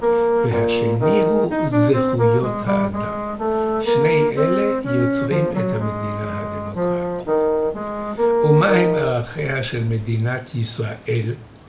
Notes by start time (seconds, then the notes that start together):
0.00 A#3
0.50 A#2
0.99 D#3
1.50 D#4
1.70 D4
1.92 C4
2.18 A#3
2.41 G#3
2.65 G3
2.93 G#3
3.38 A3
3.84 A#3
4.35 C4
4.83 C#4
5.30 F3
5.54 F#3
5.78 G#3
6.74 F3
7.26 D#3
7.74 G#3
8.16 A#3
8.66 D#3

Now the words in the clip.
והשני הוא זכויות האדם. שני אלה יוצרים את המדינה הדמוקרטית. ומה הם ערכיה של מדינת ישראל